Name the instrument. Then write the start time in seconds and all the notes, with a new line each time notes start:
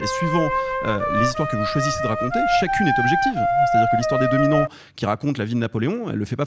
flute
0.00 C5
0.98 D5
1.33 D#5
2.30 F5
2.66 G5
3.34 F5
4.00 D#5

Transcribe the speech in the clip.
Et suivant euh, les histoires que vous choisissez de raconter, chacune est objective. C'est-à-dire que l'histoire des dominants qui raconte la vie de Napoléon, elle le fait pas